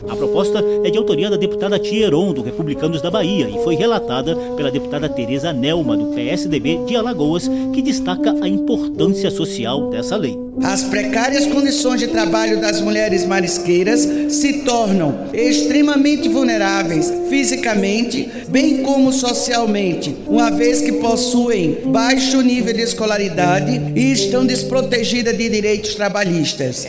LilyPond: \new Staff \with { instrumentName = "tuba" } { \time 4/4 \tempo 4 = 77 gis2.~ gis8 cis'8 | b8 ais4 b4 cis'4 d'8~ | d'8 b4 c'4 d'4 g8~ | g8 b4 c'4 d'4 e'8~ |
e'8. f'4 d'4 cis'4 d'16~ | d'8. e'4 f'4 ais4 c'16~ | c'8. cis'4~ cis'16 d'4 b4 | c'4 fis4 d4 g4 | }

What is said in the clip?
A proposta é de autoria da deputada Tieron, do Republicanos da Bahia, e foi relatada pela deputada Tereza Nelma, do PSDB de Alagoas, que destaca a importância social dessa lei. As precárias condições de trabalho das mulheres marisqueiras se tornam extremamente vulneráveis fisicamente, bem como socialmente, uma vez que possuem baixo nível de escolaridade e estão desprotegidas de direitos trabalhistas.